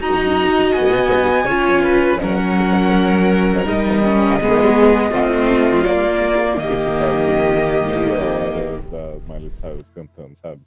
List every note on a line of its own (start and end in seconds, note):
0.00 0.73 D#4
0.00 1.46 F#4
0.00 1.45 D#5
0.00 0.72 A#5
0.72 1.45 B3
0.72 2.18 G#5
1.45 2.18 C#4
1.45 2.19 F4
1.45 1.81 C#5
1.83 2.20 B4
2.19 3.66 F#3
2.19 3.65 C#4
2.19 4.41 A#4
2.19 3.67 F#5
3.65 4.39 G3
3.65 4.02 D#4
3.65 5.86 D#5
4.03 4.40 C#4
4.40 5.10 G#3
4.40 5.12 B3
4.40 5.11 G#4
5.10 5.83 A3
5.10 5.85 C4
5.10 6.57 F4
5.86 6.57 A#3
5.86 8.80 A#3
5.86 6.58 D5
6.57 8.76 D#3
6.57 8.81 G4
6.57 8.78 D#5